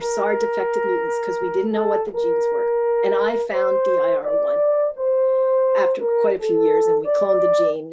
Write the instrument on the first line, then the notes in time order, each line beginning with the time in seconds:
horn
0.00 A#4
1.72 A4
2.13 A#4
3.51 C5
4.23 D5
4.96 C5
6.00 A#4
6.39 A4
7.04 D5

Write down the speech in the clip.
SAR defective mutants because we didn't know what the genes were. And I found DIR1 after quite a few years and we cloned the gene.